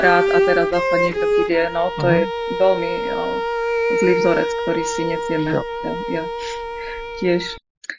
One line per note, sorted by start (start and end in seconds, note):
0.00 0.72 G4
0.73 1.11 C5
1.13 1.51 G#4
1.52 7.58 A#4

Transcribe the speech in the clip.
rád a teraz zasa niekto bude, no to uh-huh. je veľmi jo, zlý vzorec, ktorý si nesieme. Ja, ja tiež.